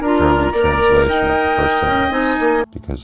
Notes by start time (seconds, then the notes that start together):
0.00 D4 F4 A#4 A#5
0.52 A#3 A#4 D5
1.07 D#4 D#5 G5
1.86 C#4
2.09 C4 D#4 G#5
2.39 A#3